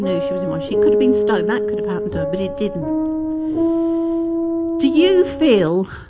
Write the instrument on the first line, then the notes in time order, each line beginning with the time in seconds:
tuba
0.01 C#4
0.70 G#3
2.12 C#4
2.82 D#4
3.55 E4
4.96 C#4